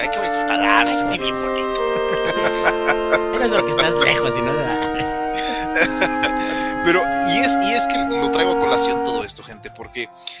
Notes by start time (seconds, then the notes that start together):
0.00 D4 A4 F5
0.59 A#4
1.17 C4 G4 C5 D#5
1.76 A#3
2.31 A3 F4
3.47 A#3 A#4 D5
4.64 D#4 F#5
5.78 C4 G#4 G#5
6.93 C#4 F5
8.07 A#3 A#4 F#5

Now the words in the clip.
Ay, qué bonitas palabras, sentí bien bonito. no es porque estás lejos, sino Pero, y es, y es que lo traigo a colación todo esto, gente, porque eh,